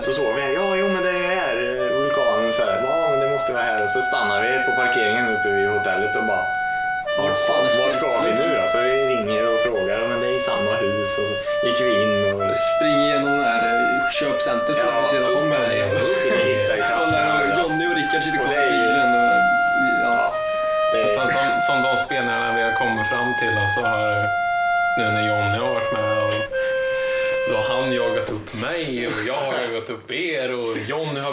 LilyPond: \new Staff \with { instrumentName = "clarinet" } { \time 4/4 \tempo 4 = 68 cis''2 d''4 e''4 | fis''1 | d''4 e''4. d''8 cis''4~ | cis''4 d''4 e''4 f''4 |
d''2 c''4 f''4 | g''4 f''2 dis''4 | f''4 g''4 gis''4 f''4~ | f''4 cis''4 c''2 | }